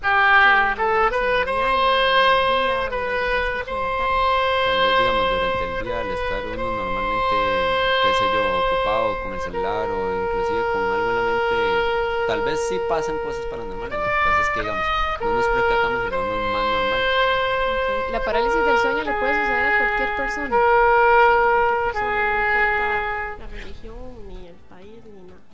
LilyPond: \new Staff \with { instrumentName = "oboe" } { \time 4/4 \tempo 4 = 82 g'4 a'8 b'8 c''2 | b'4 c''2. | b'4 c''2.~ | c''4 ais'2.~ |
ais'2. d''4 | dis''8. ais'4~ ais'16 c''2~ | c''4 ais'4 gis'2 | ais'2 gis'2 | }